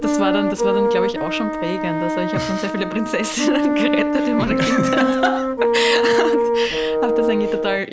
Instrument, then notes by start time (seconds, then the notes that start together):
bassoon
0.00 D4
0.57 A#3
1.14 D#4
3.37 D4
4.46 C4
5.56 A#3
6.70 D#3